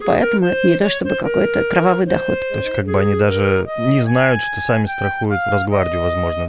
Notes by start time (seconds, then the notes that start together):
0.00 G#4
0.20 A#4
0.41 C5
0.82 C#5
1.04 C5
1.23 A#4
2.06 C5
2.85 G#4
3.25 A#4
3.65 D#5
4.05 G#5
4.86 G5
5.29 F5
5.69 D#5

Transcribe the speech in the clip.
поэтому это не то, чтобы какой-то кровавый доход. То есть как бы они даже не знают, что сами страхуют в Росгвардию, возможно,